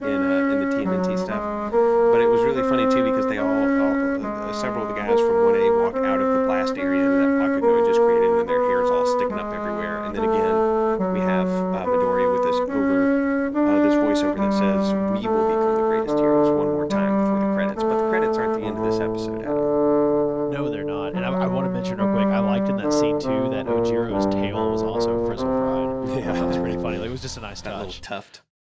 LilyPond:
\new Staff \with { instrumentName = "bassoon" } { \time 4/4 \tempo 4 = 71 cis'4 fis8 gis8 ais4 c'4 | cis'4 gis4 ais4 c'4 | cis'4 ais4 b4 gis4 | a4 fis4 b4 cis'4 |
d'4 g4 a4 d4 | g4 a4 a,4 d4~ | d4 fis4 g4 d8 c8 | ais,8 g,8 a,8 ais,8 c4 f,4 | }